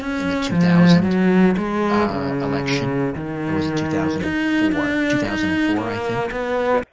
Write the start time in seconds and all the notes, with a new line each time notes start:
0.00 C#4
0.50 F3
1.03 F#3
1.57 G#3
2.09 C#3
3.15 D#3
4.23 D#4
4.72 D4
5.28 D#4
5.77 A#3
6.31 B3